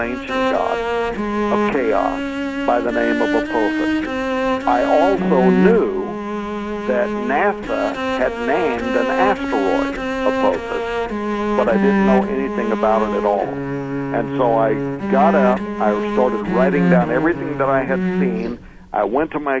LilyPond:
\new Staff \with { instrumentName = "cello" } { \time 4/4 \tempo 4 = 104 cis'8 c'8 ais4 gis4 cis'4~ | cis'4 d'4 dis'4 c'4 | cis'4 fis4 gis2~ | gis4~ gis16 cis'8 c'8 ais4 c'8.~ |
c'16 cis'4 c'4 ais4 gis8.~ | gis16 g4 gis2 cis8.~ | cis2 g4 gis4~ | gis8 fis8 f8 dis8 cis4 fis4 | }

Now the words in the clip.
ancient god of chaos by the name of Apophis. I also knew that NASA had named an asteroid Apophis, but I didn't know anything about it at all. And so I got up, I started writing down everything that I had seen. I went to my